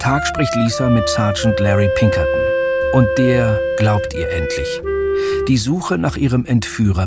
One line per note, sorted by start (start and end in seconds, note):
0.00 0.34 F5
0.34 0.68 E5
0.70 1.38 D5
1.38 4.12 C5
4.12 4.81 B4
4.82 5.51 G4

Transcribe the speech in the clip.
Tag spricht Lisa mit Sergeant Larry Pinkerton. Und der glaubt ihr endlich. Die Suche nach ihrem Entführer